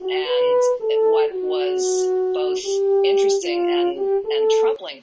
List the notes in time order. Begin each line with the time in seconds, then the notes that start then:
0.00 F#4
0.25 B4
0.80 A4
1.30 F#4
2.63 G4
3.42 F4
3.96 G4
4.24 A4